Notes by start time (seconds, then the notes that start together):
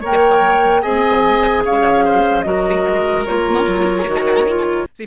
0.00 A#3 A#4 C#5 G5
0.81 C4 G#4 D#5 G#5
1.64 C#4 C#5 F5
2.04 C5
2.42 F#3 F#4 A#4 D#5
2.86 G#3
3.25 A#3 F4 C#5
3.66 F#3
4.06 D#3 F#4
4.47 F4